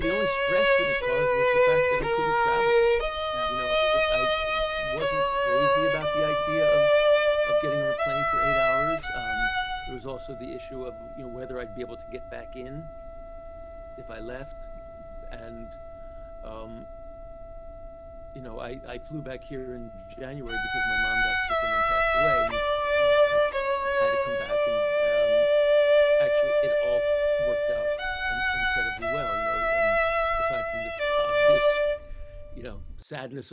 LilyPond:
\new Staff \with { instrumentName = "violin" } { \time 4/4 \tempo 4 = 60 cis''4 b'4 ais'4 dis''4~ | dis''4 cis''4 d''2 | e''4 fis''4 e''2~ | e''1~ |
e''1~ | e''8 fis''4 e''4 d''4 cis''8~ | cis''8 d''2.~ d''8 | fis''4 e''2 d''4 | }